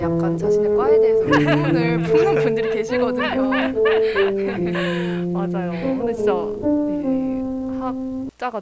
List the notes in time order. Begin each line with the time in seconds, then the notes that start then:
0.00 E3
0.42 G#3
0.84 A3
1.26 D3
1.65 E3
2.06 A3
2.89 B3
3.33 C4
3.74 A3
4.14 G3
4.56 F3
5.81 C4
6.00 A#3
6.16 G#3
6.62 D4
7.03 C4